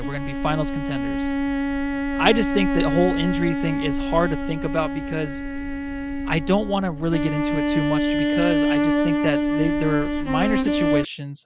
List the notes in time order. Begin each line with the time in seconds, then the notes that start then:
0.00 C#4
7.10 D4
10.25 C4
10.65 D4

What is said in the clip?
We're going to be finals contenders. I just think the whole injury thing is hard to think about because I don't want to really get into it too much because I just think that they, there are minor situations.